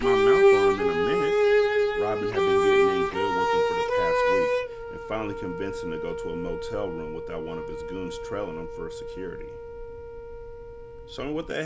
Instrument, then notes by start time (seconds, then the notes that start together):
violin
0.01 G4
0.77 G#4
2.34 G4
3.13 A#4
3.88 B4
4.66 A#4